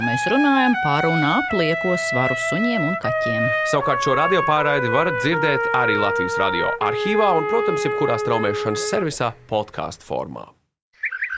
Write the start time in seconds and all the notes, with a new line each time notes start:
0.00 G#5
0.74 F#5
1.49 E5
3.02 D#5
3.79 C#5
4.56 B4
5.31 A#4
6.80 G#4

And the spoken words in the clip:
Mēs runājam par un ap lieko svaru suņiem un kaķiem. Savukārt šo radio pārraidi varat dzirdēt arī Latvijas radio arhīvā un, protams, jebkurā straumēšanas servisā podkāstu formā.